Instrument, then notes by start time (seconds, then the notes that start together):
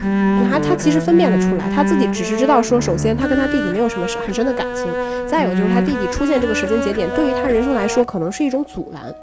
cello
0.01 G3
0.52 D3
0.82 E3
1.06 F#3
1.61 G3
2.15 A3
2.68 D2
3.21 D4
3.75 A#3
4.30 B3
5.36 F#3
5.90 B3
6.16 C#4
6.43 D4
6.67 C#4
6.95 B3
7.51 A#3